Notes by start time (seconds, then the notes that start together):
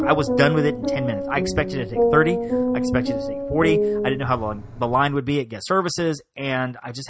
0.00 C#4
0.26 B3
0.82 C#4
1.35 F#3
1.95 A#3
2.49 B3
3.05 C#4
3.61 G#3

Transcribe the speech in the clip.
I was done with it in 10 minutes. I expected it to take 30. I expected it to take 40. I didn't know how long the line would be at guest services, and I just